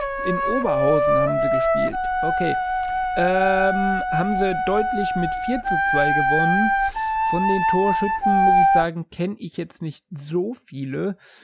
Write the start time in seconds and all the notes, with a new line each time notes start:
0.00 C#5
0.63 D5
1.27 E5
1.90 F#5
5.64 G5
6.94 A5
8.20 G5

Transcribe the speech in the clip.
In Oberhausen haben sie gespielt. Okay. Ähm, haben sie deutlich mit 4 zu 2 gewonnen. Von den Torschützen muss ich sagen, kenne ich jetzt nicht so viele.